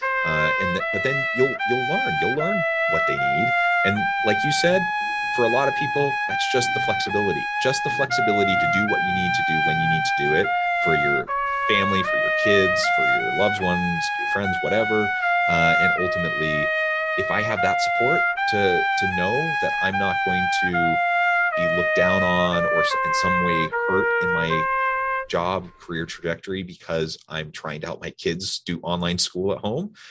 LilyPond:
\new Staff \with { instrumentName = "trumpet" } { \time 4/4 \tempo 4 = 76 c''4 e''4 g''4 e''4 | f''4 g''4 gis''2 | g''4 gis''4~ gis''16 f''4 g''8.~ | g''4~ g''16 f''4 cis''4 dis''8.~ |
dis''16 f''8 fis''8 gis''4 fis''4 f''8.~ | f''16 dis''2 f''4 g''8.~ | g''16 gis''4 g''4 f''4 dis''8.~ | dis''8 d''8 c''4 ais'4 c''4 | }